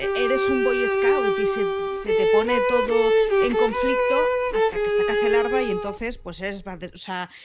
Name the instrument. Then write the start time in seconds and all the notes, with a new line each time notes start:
violin
0.00 G4
2.06 A4
2.47 B4
2.90 A4
3.29 G4
3.52 A4
3.70 B4
4.52 A4
4.73 G#4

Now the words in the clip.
eres un boy scout y se, se te pone todo en conflicto hasta que sacas el arma y entonces pues eres, o sea,